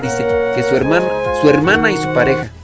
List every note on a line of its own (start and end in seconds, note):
0.00 0.81 A#3
0.00 0.82 A#4
0.00 0.81 C#5
0.00 0.81 F#5
0.81 1.62 G#3
0.81 1.23 D#4
0.81 1.62 C5
0.81 1.62 G#5
1.23 1.64 F4
1.64 2.43 D#3
1.64 2.43 F#4
1.64 2.03 A#4
1.64 2.43 F#5
2.03 2.43 C5